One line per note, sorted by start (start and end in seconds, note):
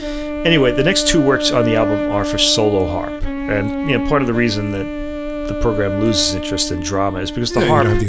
0.00 3.21 D4
3.23 4.31 C#4
4.32 7.50 D4
7.50 8.03 F4